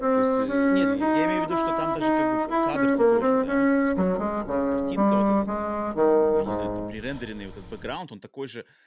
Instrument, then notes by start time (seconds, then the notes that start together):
bassoon
0.00 C4
0.47 C#4
1.00 D#4
1.49 E4
1.99 D#4
2.49 E4
2.73 C#4
2.97 A#3
3.20 C4
3.46 C#4
3.96 F#3
4.18 G#3
4.47 C#3
4.95 G3
5.46 G#3
5.94 D#3
6.44 G#2